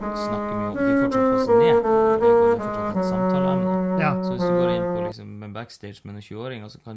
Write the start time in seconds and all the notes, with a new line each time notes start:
0.00 G#3
0.73 C#4
1.09 C4
1.46 A#3
1.82 A3
2.20 A#3
2.57 G#3
2.93 F#3
4.37 F3